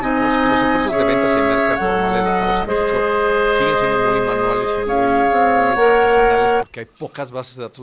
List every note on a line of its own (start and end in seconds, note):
0.00 0.89 C4
0.00 0.88 D#4
0.00 0.90 D#5
0.00 0.88 G#5
0.88 1.78 C#4
0.88 1.78 G#4
0.88 2.23 C#5
0.88 1.76 E5
1.76 2.65 F#3
1.76 2.66 A4
1.76 2.64 F#5
2.24 2.68 D#5
2.64 4.85 G#3
2.64 5.75 G#4
2.64 4.87 C5
2.64 4.85 D#5
4.85 5.29 C#4
4.85 6.63 C#5
4.85 5.74 F5
5.31 5.75 C4
5.74 6.63 A#3
5.74 6.63 A#4
5.74 6.63 F#5